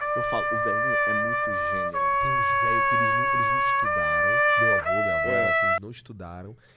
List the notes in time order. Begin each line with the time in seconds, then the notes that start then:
0.00 D5
1.93 C#5
3.84 D5
4.84 E5